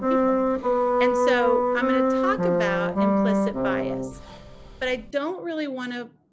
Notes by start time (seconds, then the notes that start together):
0.00 C4
0.62 B3
1.78 C4
2.37 F3
2.94 G3
3.51 C3